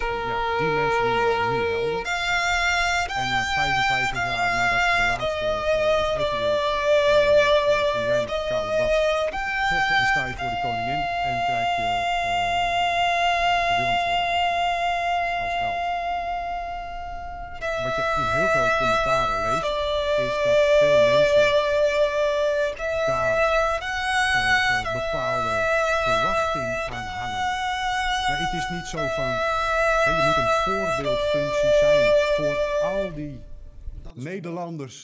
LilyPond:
\new Staff \with { instrumentName = "violin" } { \time 4/4 \tempo 4 = 58 ais'2 f''4 g''4 | f''4 dis''4 d''2 | dis''4 g''4 f''2~ | f''1~ |
f''4 e''2 d''4~ | d''2 e''4 fis''4 | e''2 fis''2 | e''2 d''2 | }